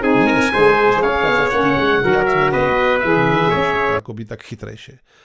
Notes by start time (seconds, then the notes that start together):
0.00 C4 D#4 G#4 G#5
0.26 A#4
0.51 G#3 G#4 C5
1.01 C#4 C#5 F5
1.26 B3
1.49 A#3 C#4 F#5
1.77 G#3
2.00 F#3 F#4 A#4
2.26 E5
2.52 B3 B4 D#5
2.99 E3 G#4 E5
3.49 C#4 C#5